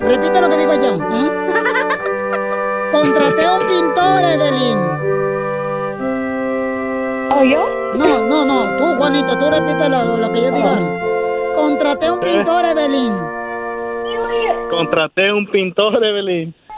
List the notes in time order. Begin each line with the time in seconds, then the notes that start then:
0.00 G3 B3 D4 G4
0.98 F#3 D4 A4 D5
1.99 G3 G4 B4
2.98 F#3 A4
3.51 B4
4.00 D3 G4 C5
4.49 F#4
4.96 G3 G4 B4
5.98 C4 C5 E5
7.47 A#3
7.99 A3 C4 F5
8.49 G3
8.97 F3 A#4 G5
9.50 E3
9.98 F3 A4 F5
10.99 A3 F4 C5
12.00 A#3 A#4 D5